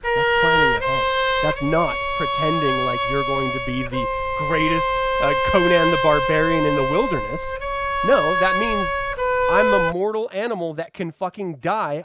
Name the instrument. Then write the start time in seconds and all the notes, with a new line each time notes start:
oboe
0.03 A#4
0.80 C5
1.55 C#5
3.91 C5
7.60 C#5
9.17 B4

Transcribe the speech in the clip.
That's planning ahead. That's not pretending like you're going to be the greatest uh, Conan the Barbarian in the wilderness. No, that means I'm a mortal animal that can fucking die.